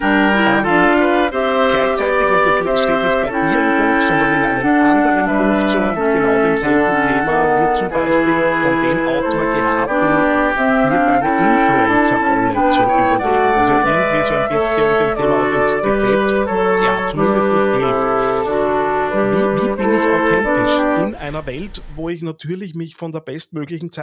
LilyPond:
<<
  \new Staff \with { instrumentName = "flute" } { \time 4/4 \tempo 4 = 91 g''4 f''4 e''4 d''4 | e''4 g''2 fis''4 | e''2 fis''2 | b'2 c''4 d''4 |
e''8 f''8 g''4 a''4 g''4 | fis''4 e''2 d''4~ | d''16 b'8. cis''4 b'4 a'4~ | a'4 b'4 c''4 d''4 | }
  \new Staff \with { instrumentName = "oboe" } { \time 4/4 ais'4 a'8 b'8 c''4 d''4 | c''4 a'2. | b'4 a'2. | gis'2 a'4 g'4~ |
g'4 a'2 b'8 cis''8 | d''2 cis''4 a'4 | b'4 a'4 d'4 e'4 | d'2 a'4. g'8 | }
  \new Staff \with { instrumentName = "clarinet" } { \time 4/4 d'8 e'8 f'4 g'2~ | g'4 e'2 d'4~ | d'4 cis'4 d'8 cis'8 b4 | e'2. d'4 |
c'8 d'8 e'2 d'8 e'8 | fis'8 d'8 b'4 a'4 fis'4 | g'4 a'4 g'2 | fis'4 g'4 e'4 d'4 | }
  \new Staff \with { instrumentName = "bassoon" } { \time 4/4 g4 d'4 c'4 b4 | c'4 cis'2 d'4 | g4 a4 d4 dis4 | e2 a4 b4 |
c'4 cis'4 d'8 cis'8 b4 | a4 gis4 a4 d4 | g4 fis4 g4 c4 | d4 g4 a4 b4 | }
>>